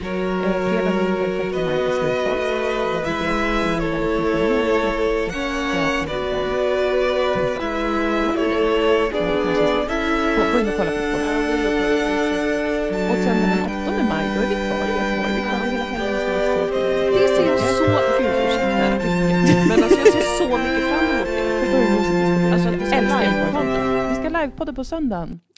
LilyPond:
<<
  \new Staff \with { instrumentName = "violin" } { \time 4/4 \tempo 4 = 79 cis''2 dis''2 | e''4 cis''2 fis''4 | d''2 e''4 cis''4 | d''4 e''4 fis''2~ |
fis''4 a''4 g''2~ | g''2 dis''8 d''8 e''4 | f''4 a''4 ais''4 g''4 | a''2 g''4 e''4 | }
  \new Staff \with { instrumentName = "violin" } { \time 4/4 ais'2 b'2~ | b'4 a'2 cis''4 | b'2. a'4 | gis'4 a'2.~ |
a'2 b'2~ | b'4 d''4 c''2~ | c''2 d''4 c''4~ | c''2 b'4 g'4 | }
  \new Staff \with { instrumentName = "viola" } { \time 4/4 fis'1 | e'2. cis'4 | fis'2 e'2 | d'4 e'4 d'2~ |
d'1~ | d'4 g'2. | c'4 f'2 e'4 | f'2~ f'8 d'8 c'4 | }
  \new Staff \with { instrumentName = "cello" } { \time 4/4 fis2 b4 a4 | gis4 a2 ais4 | b2 gis4 a4 | b4 cis'4 d'2~ |
d'4 fis4 g2~ | g4 b4 c'4. ais8 | a8 g8 f4 ais4 c'8 ais8 | a8 g8 f4 g4 c4 | }
>>